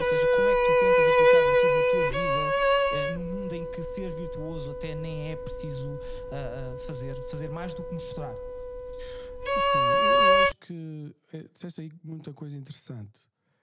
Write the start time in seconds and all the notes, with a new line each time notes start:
0.00 B4
2.12 C#5
3.15 B4
9.45 C#5